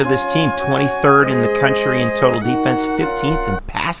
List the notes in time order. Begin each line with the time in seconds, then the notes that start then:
0.00 C#4 F4 C#5 G#5
0.59 F#4
1.19 G#3 G#4 C5 D#5
2.41 D#4 F#4 A#4 F#5
3.00 C#4 F4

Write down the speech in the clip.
of this team. 23rd in the country in total defense, 15th in pass